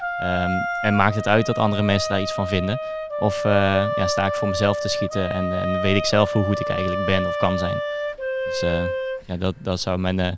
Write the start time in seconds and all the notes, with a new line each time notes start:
0.00 F5
1.07 D#5
3.10 D5
5.09 D#5
6.11 D5
8.18 C5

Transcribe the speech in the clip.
Ehm, en maakt het uit dat andere mensen daar iets van vinden? Of eh, ja, sta ik voor mezelf te schieten en, en weet ik zelf hoe goed ik eigenlijk ben of kan zijn? Dus eh, ja, dat, dat zou mijn,